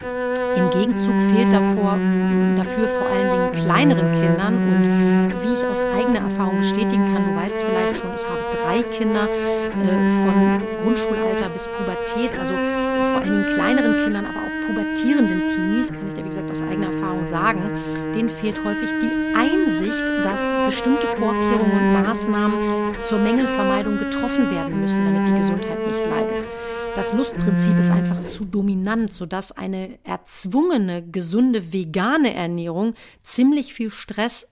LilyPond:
\new Staff \with { instrumentName = "cello" } { \time 4/4 \tempo 4 = 68 b4 g4 fis4 b4 | e4 fis4 b4 g4~ | g8 a8 ais4 a4 g4 | a4 ais4 c'4 d'4 |
dis'2 dis2~ | dis4 dis'4. d'8 c'8 ais8 | gis8 g8 gis4 ais8 c'8 cis'4 | g4 a4 ais4 f4 | }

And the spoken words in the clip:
Im Gegenzug fehlt davor, dafür vor allen Dingen kleineren Kindern und wie ich aus eigener Erfahrung bestätigen kann, du weißt vielleicht schon, ich habe drei Kinder äh, von Grundschulalter bis Pubertät, also vor allen Dingen kleineren Kindern, aber auch pubertierenden Teenies, kann ich dir wie gesagt aus eigener Erfahrung sagen, denen fehlt häufig die Einsicht, dass bestimmte Vorkehrungen und Maßnahmen zur Mängelvermeidung getroffen werden müssen, damit die Gesundheit nicht leidet. Das Lustprinzip ist einfach zu dominant, sodass eine erzwungene, gesunde vegane Ernährung ziemlich viel Stress